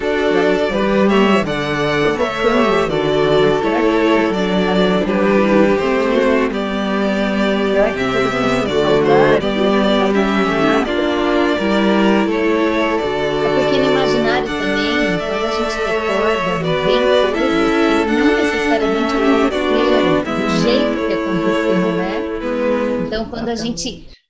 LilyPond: <<
  \new Staff \with { instrumentName = "violin" } { \time 4/4 \tempo 4 = 83 d''4. e''8 fis''4 e''4 | d''4 cis''4 d''4 b'4 | c''4 d''2 e''4 | d''8 c''8 d''4 e''4 d''4~ |
d''4 cis''4 d''2 | fis''4 e''2 d''4 | e''4 fis''4 e''4 d''4 | e''8 d''8 cis''2 b'4 | }
  \new Staff \with { instrumentName = "violin" } { \time 4/4 a'4 b'8 cis''8 d''4 cis''4 | a'2. g'4~ | g'8 fis'8 g'2. | fis'4 g'2 f'4 |
ais'4 a'2. | d''2 cis''4 b'4 | a'2~ a'8 g'8 fis'4 | e'1 | }
  \new Staff \with { instrumentName = "viola" } { \time 4/4 fis'4 g'4 a'4. g'8 | fis'4 e'4 d'2 | c'4 b2 c'8 b8 | a4 b4 cis'4 d'4 |
e'2 fis'2 | a'2. fis'4 | e'4 d'4 cis'4 d'4 | b4 a2 b4 | }
  \new Staff \with { instrumentName = "cello" } { \time 4/4 d'4 g4 d4 a4 | d4 a4 fis4 g4 | a4 g2 c4 | d4 g4. a8 ais4 |
g4 a4 d2 | d'4 a2 b4 | cis'4 d'4 a4 b4 | gis4 a2 gis4 | }
>>